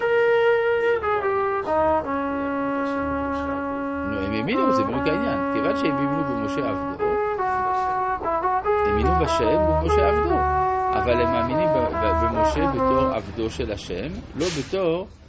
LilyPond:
\new Staff \with { instrumentName = "trombone" } { \time 4/4 \tempo 4 = 146 ais'2~ ais'8 gis'8 g'4 | dis'4 cis'2.~ | cis'2. c'4 | cis'1~ |
cis'4 gis'4 fis'2 | e'8 fis'8 gis'4 fis'8 e'8 dis'4 | gis'4 fis'2 e'4 | dis'4 e'4 dis'8 cis'8 c'4 | }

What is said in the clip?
ויראו העם את השם ויאמינו בשם ובמשה עבדו. נו, הם האמינו, זה בדיוק העניין. כיוון שהם האמינו במשה עבדו, הם האמינו בשם ובמשה עבדו. אבל הם מאמינים במשה בתור עבדו של השם, לא בתור